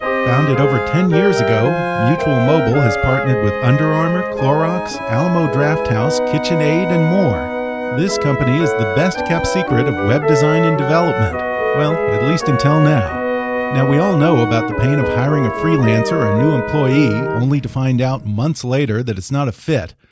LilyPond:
<<
  \new Staff \with { instrumentName = "trumpet" } { \time 4/4 \tempo 4 = 110 dis''4 f''4 g''4 gis''4 | g''4 f''4 dis''2 | gis''2. fis''4~ | fis''2~ fis''8. e''4 fis''16~ |
fis''8. g''4 fis''4 e''4 fis''16~ | fis''8. dis''4 e''4 cis''4~ cis''16 | dis''2 fis''4 b'4 | cis''4 dis''8 cis''8 b'4 ais'4 | }
  \new Staff \with { instrumentName = "horn" } { \time 4/4 c''2 d''8 e''8 f''4 | e''4 d''8 cis''8 c''2~ | c''4 cis''4 b'2~ | b'2.~ b'8. cis''16~ |
cis''8. b'4 a'8 b'8 cis''4~ cis''16~ | cis''8. b'2 cis''4~ cis''16 | b'2~ b'8 ais'8 gis'4 | g'8 gis'8 ais'4. gis'4 g'8 | }
  \new Staff \with { instrumentName = "trombone" } { \time 4/4 g'4 gis'4 ais'4 c''4~ | c''8 ais'8 gis'2. | dis'4 e'2 dis'4~ | dis'2~ dis'8. e'4~ e'16~ |
e'8. d'8 e'8 fis'8 g'8 a'4~ a'16~ | a'8. fis'4 gis'4 fis'4~ fis'16~ | fis'2. e'8 dis'8 | e'4 dis'2. | }
  \new Staff \with { instrumentName = "tuba" } { \time 4/4 c'4 gis4 g4 f4 | ais8 c'8 cis'4 gis2~ | gis4 cis'4 gis4 b4~ | b2~ b8. gis4 a16~ |
a8. b8 cis'8 d'4 a4 fis16~ | fis8. b8 a8 gis4 ais4~ ais16 | b4. cis'8 dis'4 cis'8 b8 | ais8 gis8 g4 gis4 dis4 | }
>>